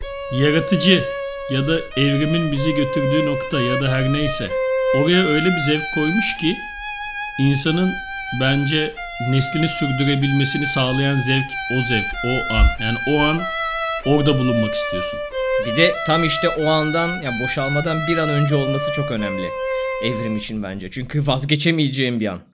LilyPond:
\new Staff \with { instrumentName = "violin" } { \time 4/4 \tempo 4 = 94 cis''2. dis''4 | c''4. cis''8 dis''4 c''4 | f''4 g''4 gis''2 | g''2 f''2 |
g''4 gis''4 g''4 f''4 | g''4 e''4 d''2 | c''8 d''8 e''4 fis''4 g''8 fis''8 | e''4 d''4 c''2 | }